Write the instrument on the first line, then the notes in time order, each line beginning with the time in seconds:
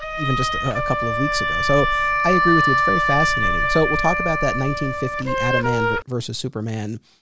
oboe
0.00 D#5
0.74 D5
5.25 C5
5.62 A#4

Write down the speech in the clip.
even just a, couple of weeks ago. So I agree with you. It's very fascinating. So we'll talk about that 1950 Atom Man versus Superman